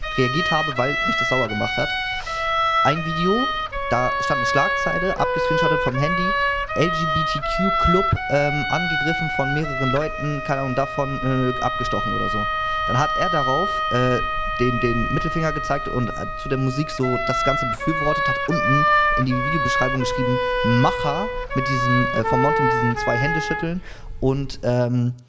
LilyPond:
\new Staff \with { instrumentName = "oboe" } { \time 4/4 \tempo 4 = 81 dis''4 e''4 fis''4 e''4 | dis''4 cis''2 b'4 | cis''4 dis''4 e''4 fis''4~ | fis''4 e''8 dis''2~ dis''8~ |
dis''1~ | dis''2. e''4 | cis''4 d''4 cis''4 b'4~ | b'4 cis''4 a'4 gis'4 | }